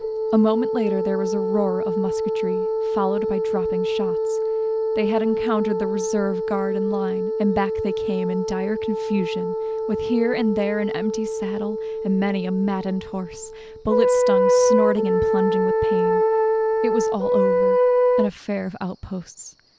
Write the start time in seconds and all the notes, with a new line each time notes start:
0.00 A4
13.88 B4
14.95 A4
17.20 B4